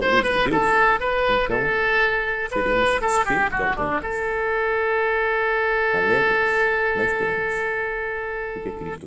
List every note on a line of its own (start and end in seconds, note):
0.01 0.23 C5
0.23 0.48 B4
0.51 1.00 A4
1.00 1.49 B4
1.49 2.49 A4
2.51 3.01 B4
3.01 3.25 A4
3.25 3.50 G4
3.51 3.75 F#4
3.75 4.00 D4
4.02 8.98 A4